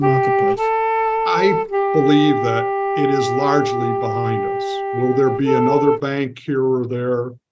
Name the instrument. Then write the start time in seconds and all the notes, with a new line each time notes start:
saxophone
0.00 G4
0.55 A4
1.68 G4
5.43 A4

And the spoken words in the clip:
marketplace? I believe that it is largely behind us. Will there be another bank here or there